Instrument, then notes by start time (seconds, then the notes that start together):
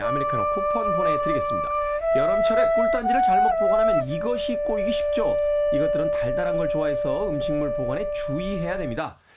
flute
0.00 D5
2.00 E5
3.00 F#5
3.51 E5
4.01 D5